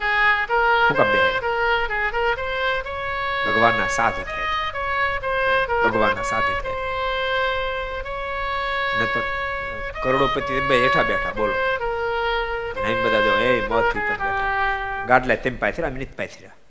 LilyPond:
\new Staff \with { instrumentName = "oboe" } { \time 4/4 \tempo 4 = 127 gis'4 ais'4 c''4 ais'4 | gis'8 ais'8 c''4 cis''2~ | cis''4 dis''4 cis''4 c''4 | ais'8 c''8 cis''4 c''2~ |
c''4 cis''2.~ | cis''4 dis''4 cis''2 | c''4 ais'2 c''4~ | c''4 ais'8 gis'8 g'2 | }